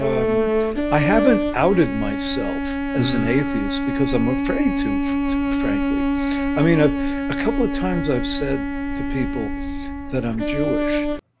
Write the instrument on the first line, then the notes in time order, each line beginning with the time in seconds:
viola
0.00 A3
0.75 D4
1.57 C#4
10.39 D4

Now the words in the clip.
um, I haven't outed myself as an Mhm. atheist because I'm afraid to, f- frankly. I mean, I've, a couple of times I've said to people that I'm Jewish.